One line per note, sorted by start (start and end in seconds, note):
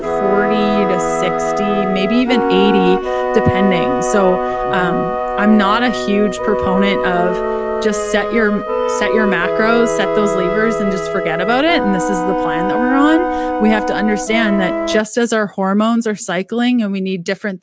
0.00 2.25 E3
0.00 2.24 B3
0.00 2.25 G#4
0.00 2.25 E5
2.24 3.00 A#3
2.24 2.99 C#4
2.24 6.38 F#4
2.24 3.00 F#5
3.01 6.38 B3
3.01 4.49 B3
3.01 9.38 D#5
4.49 6.36 B2
6.36 7.11 B3
6.36 7.86 F#4
6.36 15.00 B4
7.13 7.88 A3
7.86 8.65 G#3
7.86 8.61 G#4
8.65 9.36 B3
8.65 9.02 A4
9.03 9.39 F#4
9.36 11.61 E3
9.36 11.64 G#4
9.36 11.63 E5
11.64 14.26 B3
11.64 14.27 D#4
11.64 14.26 F#5
14.26 15.00 G#3
14.26 15.00 E4
14.26 15.00 E5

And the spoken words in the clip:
40 to 60, maybe even 80, depending. So mm-hmm. um, I'm not a huge proponent of just set your set your macros, set those levers and just forget about it. And this is the plan that we're on. We have to understand that just as our hormones are cycling and we need different